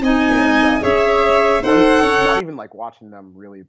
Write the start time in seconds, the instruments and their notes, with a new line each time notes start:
0.00 tuba C4, clarinet D#4, violin D#5 G#5
0.80 tuba C#4, clarinet G#4, violin C#5 E5
1.62 tuba D#4, clarinet A4, violin C5 F#5
2.02 tuba C#4, violin C#5